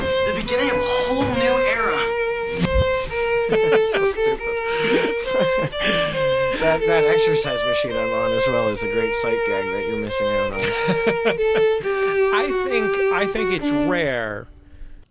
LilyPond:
\new Staff \with { instrumentName = "violin" } { \time 4/4 \tempo 4 = 137 c''4 b'2 c''4 | ais'2 c''4 ais'4 | a'4 g'8 a'8 ais'2 | c''4 d''4 c''4 ais'8 a'8~ |
a'4 d''4 c''2 | ais'2. c''4 | ais'2 a'4 g'4~ | g'8 fis'8 g'4. fis'8 d'4 | }